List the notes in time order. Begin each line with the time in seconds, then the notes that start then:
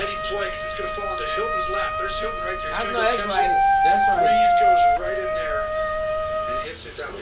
0.00 D#5
3.33 G5
4.15 F5
4.99 D#5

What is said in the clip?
Teddy play 'cause it's going to fall into Hilton's lap. There's Hilton right there. He's I know that's right. it. That's right. Brees goes right in there and hits it down.